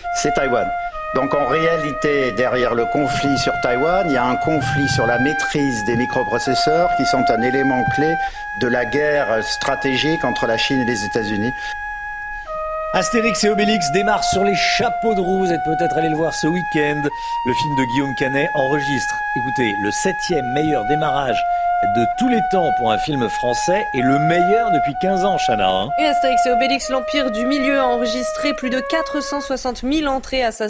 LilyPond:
\new Staff \with { instrumentName = "flute" } { \time 4/4 \tempo 4 = 65 f''4 dis''2 f''4~ | f''4 g''4 gis''4 f''4 | g''4 gis''2.~ | gis''4. dis''4 f''4.~ |
f''8 fis''4 gis''4 ais''4 gis''8~ | gis''2 fis''4 f''4 | fis''4 gis''4 f''4 fis''4 | f''4 dis''2 cis''4 | }